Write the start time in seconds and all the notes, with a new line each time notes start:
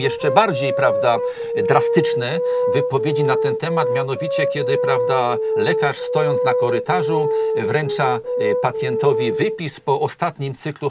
0.00 A#4
0.18 C5
0.43 C#5
1.10 B4
1.36 A#4
2.26 B4
2.93 A4
3.62 B4
4.12 C#5
4.55 B4
5.25 A4
5.97 B4
6.85 A4
7.78 G#4
7.99 A4
8.24 B4
8.70 A4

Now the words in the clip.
jeszcze bardziej, prawda, drastyczne wypowiedzi na ten temat, mianowicie kiedy, prawda, lekarz stojąc na korytarzu wręcza y, pacjentowi wypis po ostatnim cyklu